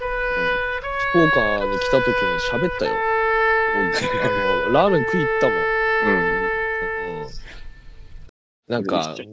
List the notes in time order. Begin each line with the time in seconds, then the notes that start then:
0.00 B4
0.82 C#5
1.59 B4
2.83 A4
4.02 B4
4.86 A4